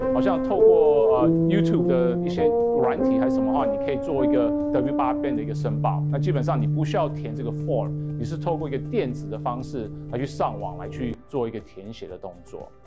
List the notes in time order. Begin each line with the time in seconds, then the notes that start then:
0.00 C4
0.58 A3
1.18 E3
1.77 F3
2.37 A#3
2.98 C4
3.58 C#4
4.16 D4
5.35 D3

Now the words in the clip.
好像透过呃 YouTube 的一些软体还是什么话，你可以做一个 W8BEN 的一个申报。那基本上你不需要填这个 form，你是透过一个电子的方式来去上网来去做一个填写的动作。